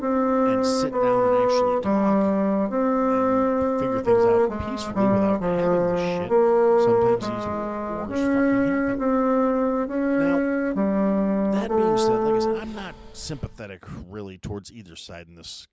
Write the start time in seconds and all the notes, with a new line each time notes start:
0.00 C4
0.91 B3
1.83 G3
2.69 C4
4.05 A#3
4.48 G#3
4.94 G3
5.39 F3
6.28 A#3
7.20 G#3
8.08 C#4
8.98 C4
9.88 C#4
10.74 G3
11.68 A3